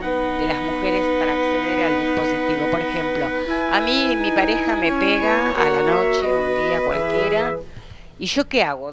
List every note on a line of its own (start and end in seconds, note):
0.00 3.46 B3
0.00 3.45 D#4
0.00 4.84 B4
0.00 3.46 F#5
3.46 4.15 E4
3.46 5.53 E4
3.46 5.55 G#5
4.18 4.85 D#4
4.84 5.19 C#4
4.84 6.22 C#5
5.19 5.54 B3
5.53 6.22 A#3
5.53 6.91 F#4
5.53 5.90 F#5
5.90 6.21 E5
6.21 6.91 B3
6.21 7.60 B4
6.21 6.90 D#5
6.91 7.62 E3
6.91 7.60 G#4
6.91 7.60 E5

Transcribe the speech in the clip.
de las mujeres para acceder al dispositivo. Por ejemplo, a mí mi pareja me pega a la noche, un día cualquiera, ¿y yo qué hago?